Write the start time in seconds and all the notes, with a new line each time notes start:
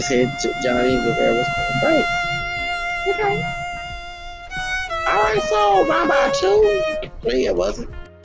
0.00 F5
4.49 F#5
4.89 E5
5.34 D#5
5.73 C#5
6.63 D#5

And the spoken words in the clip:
said Johnny Rivera was on break. Okay. All right, so around by two, three, it wasn't.